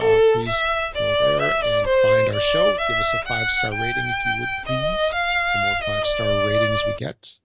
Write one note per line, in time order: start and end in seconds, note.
0.00 0.45 A4
0.45 0.92 E5
0.95 1.39 D5
1.39 1.62 E5
1.62 1.85 D5
1.85 2.31 C5
2.33 2.78 D5
2.78 3.24 E5
3.25 3.70 F#5
3.70 4.63 G5
4.65 5.12 D#5
5.12 5.81 F5
5.81 6.03 D#5
6.03 6.96 D5